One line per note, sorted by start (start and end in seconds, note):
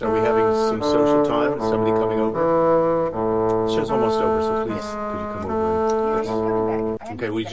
0.02 0.78 A3
0.78 1.56 D3
1.57 2.32 A2
2.32 3.10 E3
3.12 3.87 A2
3.87 4.65 A3
4.68 5.45 G#3
5.47 6.23 A3
6.23 6.97 A2